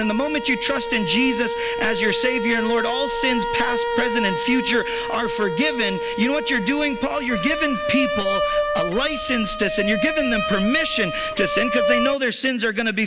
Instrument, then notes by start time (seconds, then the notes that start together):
violin
0.00 A#4
7.29 D5
8.92 D#5
11.36 D5